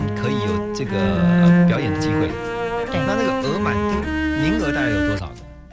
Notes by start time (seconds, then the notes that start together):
0.00 G#3
0.88 G3
1.15 F3
1.74 D#3
2.29 A#3
2.87 C4
3.45 G#3
4.03 D#4
4.61 D4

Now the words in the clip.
可以有这个呃表演的机会。对那那个额满，这个名额大概有多少个？